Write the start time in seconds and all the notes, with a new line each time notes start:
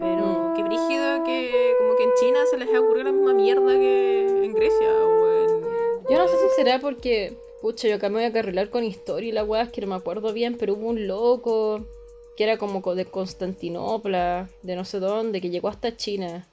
0.00 E4
1.49 B4
2.65 A4
3.02 G4
4.50 A4
5.62 A#4
6.04 C5
6.76 A#4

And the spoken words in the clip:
pero qué brígido que como que en China se les ha ocurrido la misma mierda que en Grecia o en Yo no sé si será porque, pucha, yo acá me voy a carrilar con historia y la weá es que no me acuerdo bien, pero hubo un loco que era como co- de Constantinopla, de no sé dónde, que llegó hasta China.